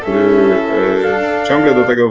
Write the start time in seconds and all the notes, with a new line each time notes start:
0.00 C#4 E4 A4 E5
0.97 D4 F5